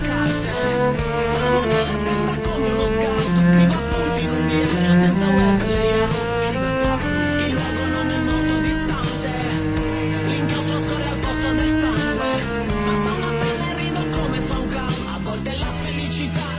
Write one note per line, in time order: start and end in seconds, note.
0.00 0.44 D4
0.50 0.95 B3
0.95 1.40 A#3
1.40 1.62 B3
1.62 1.86 A3
1.87 2.34 G#3
2.35 3.26 A3
3.26 3.73 F3
3.74 4.21 A#3
4.21 4.68 D#3
4.72 5.13 F3
5.13 5.60 G3
5.62 6.08 A3
6.08 6.53 A#3
6.53 7.00 C4
7.01 7.48 D4
7.53 8.89 D#4
8.89 11.24 D#3
11.24 11.94 D#4
11.95 12.17 D4
12.17 12.40 C4
12.42 12.66 A#3
12.66 13.13 G#3
13.13 13.59 A#3
13.59 14.99 D#3